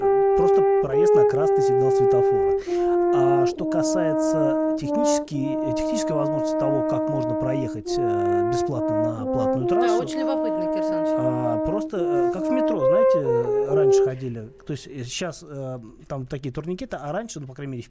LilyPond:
\new Staff \with { instrumentName = "horn" } { \time 4/4 \tempo 4 = 136 g'2 gis'4 g'4~ | g'2 f'2 | dis'2. d'4 | dis'1~ |
dis'4.~ dis'16 f'2 dis'16~ | dis'8. c'4 f'4 dis'4~ dis'16~ | dis'2. f'4 | dis'4 c''4 ais'8 gis'8 g'4 | }